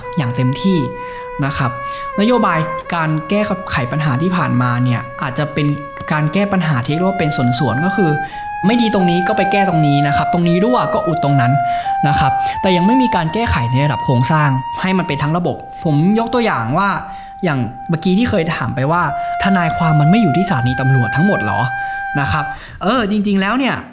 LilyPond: \new Staff \with { instrumentName = "flute" } { \time 4/4 \tempo 4 = 85 b'2 cis''4 c''4 | cis''1~ | cis''4.~ cis''16 f''4 g''4 gis''16~ | gis''8. g''4 f''4 dis''4 f''16~ |
f''8. g''4 a''4 ais''4~ ais''16~ | ais''4.~ ais''16 g''2~ g''16~ | g''2. f''4~ | f''4 g''2. | }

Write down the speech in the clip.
อย่างเต็มที่นะครับนโยบายการแก้ไขปัญหาที่ผ่านมาเนี่ยอาจจะเป็นการแก้ปัญหาที่เรียกว่าเป็นส่วนๆก็คือไม่ดีตรงนี้ก็ไปแก้ตรงนี้นะครับ ตรงนี้รั่วก็อุดตรงนั้นนะครับแต่ยังไม่มีการแก้ไขในระดับโครงสร้างให้มันเป็นทั้งระบบ ผมยกตัวอย่างว่าอย่างเมื่อกี้ที่เคยถามไปว่าทนายความมันไม่อยู่ที่สถานีตำรวจทั้งหมดเหรอนะครับเออจริง ๆ แล้วเนี่ย